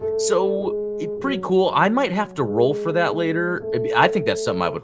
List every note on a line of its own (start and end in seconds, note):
0.00 0.60 A3
0.60 1.20 G#3
1.23 2.39 F#3
2.39 3.59 G#3
3.60 4.79 A3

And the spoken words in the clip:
So it, pretty cool. I might have to roll for that later. I think that's something I would